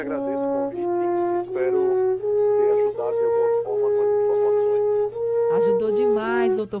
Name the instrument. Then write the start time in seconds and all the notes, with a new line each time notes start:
horn
0.00 C#4
0.73 F4
1.46 F#4
2.19 G#4
2.94 A#4
3.65 G#4
5.12 A#4
5.84 G#4
6.23 F#4